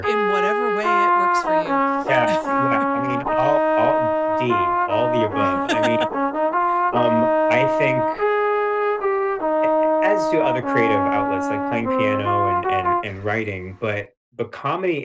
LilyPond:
\new Staff \with { instrumentName = "trombone" } { \time 4/4 \tempo 4 = 147 gis'2 f'4. dis'8 | cis'4 dis'4 cis'2 | dis'2. f'4 | dis'4 cis'4 dis'4 cis'8 dis'8 |
f'4 dis'2. | gis'2 g'4 dis'4~ | dis'2 cis'2~ | cis'4 c'4 f'4 fis'8 f'8 | }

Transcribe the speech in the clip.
in, in whatever way it works for you. Yeah yeah. I mean all all d all the above. I mean um, I think, as do other creative outlets like playing piano and and and writing, but but comedy